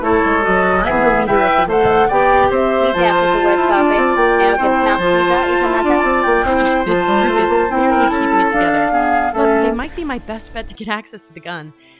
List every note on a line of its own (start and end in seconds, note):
0.00 0.21 A3
0.00 0.41 E4
0.00 0.84 A4
0.00 0.44 C#5
0.24 0.45 G#3
0.41 0.88 F#3
0.41 0.82 F#4
0.41 0.84 D#5
0.84 1.26 E3
0.84 1.27 B3
0.84 1.26 G#4
0.84 1.25 E5
1.26 1.66 E4
1.26 1.68 B4
1.26 1.67 E5
1.26 1.68 G5
1.66 2.08 A3
1.66 2.09 A4
1.66 2.08 C5
1.66 2.09 F#5
2.08 2.50 B3
2.08 2.93 G4
2.08 2.49 D5
2.08 2.51 G5
2.50 2.92 C4
2.50 3.73 C5
2.50 2.93 E5
2.93 3.36 F3
2.93 4.57 F4
2.93 4.16 A5
3.38 3.56 F4
3.56 3.76 E4
3.73 3.96 D4
3.73 4.56 D5
3.96 4.16 C4
4.16 4.57 A#3
4.16 4.98 G5
4.57 4.97 C4
4.57 4.99 E4
4.57 5.81 C5
4.97 5.39 F3
4.97 6.45 F4
4.97 6.22 A5
5.41 5.62 F4
5.62 5.83 E4
5.83 6.03 D4
5.83 6.46 D5
6.03 6.24 C4
6.22 6.44 A#3
6.22 6.84 G5
6.44 6.85 C4
6.44 6.85 E4
6.44 7.89 C5
6.85 7.06 F3
6.85 7.68 F4
6.85 7.71 A5
7.07 7.26 G3
7.26 7.47 A3
7.48 7.69 A#3
7.69 8.10 C4
7.69 8.52 E4
7.69 8.09 G5
7.89 8.10 A#4
8.09 8.52 C#4
8.09 8.92 A4
8.09 8.50 A5
8.51 9.33 D4
8.51 8.91 D4
8.51 9.34 F5
8.91 9.33 B3
8.91 9.32 G#4
9.32 9.74 A3
9.32 9.75 C#4
9.32 9.73 A4
9.32 9.75 E5